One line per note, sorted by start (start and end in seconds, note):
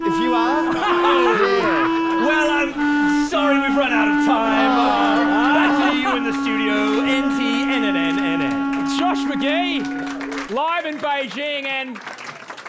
0.00 0.82 E4
0.84 1.37 F4
1.37 1.61 G4
1.61 2.71 E4
2.74 3.29 D4
3.31 3.86 C#4
3.87 4.38 D4
4.38 4.93 C#4
4.94 6.05 D4
6.06 10.46 C#4